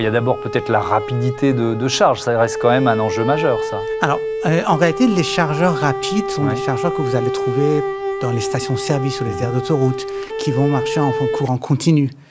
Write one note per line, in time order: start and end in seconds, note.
0.00 2.34 G#4
2.34 4.67 A4
4.67 10.27 G4
10.28 11.45 A4